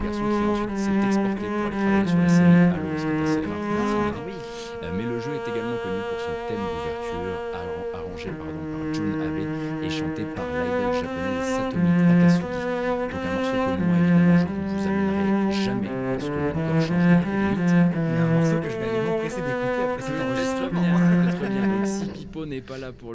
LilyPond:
\new Staff \with { instrumentName = "cello" } { \time 4/4 \tempo 4 = 87 gis4 g4 gis8 g8 f4 | dis4 gis4 ais2~ | ais1 | dis2. b4 |
c'4 f4 b4 c'4 | f4 g2 c8 d8 | e8 f8 g8 f8 e4 a4 | b4 c'4 f4 g4 | }